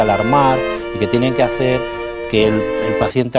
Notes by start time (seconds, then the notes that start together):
0.00 A3 F4 C5 F5
0.40 D#5
0.77 A#3 A#4 D5
2.34 C4 D#4 A4 C5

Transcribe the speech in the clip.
alarmar y que tienen que hacer que el, paciente